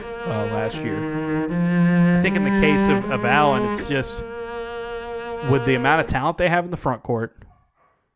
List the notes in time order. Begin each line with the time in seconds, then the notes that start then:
0.00 A#3
0.73 D#3
1.49 F3
2.27 G3
3.02 G#3
3.80 A#3